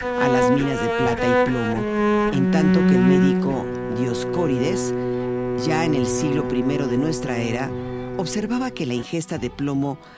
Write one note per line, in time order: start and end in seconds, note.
0.01 0.59 B3
0.60 1.18 A#3
1.18 1.47 B3
1.49 1.76 A#3
1.76 2.32 G#3
2.32 3.49 F#3
3.52 9.03 B2